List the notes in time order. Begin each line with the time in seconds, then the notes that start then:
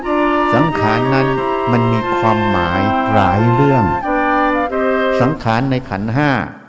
0.00 D4 F4 D5 A#5
0.69 D#4 G4 D#5
1.03 C#5
1.36 E4 C5
2.01 F4 A5
2.69 C4 E4 G5
3.34 F4 A5
4.01 B3 D4 D5 G5
4.53 F5
4.68 C4 G4 C5 D#5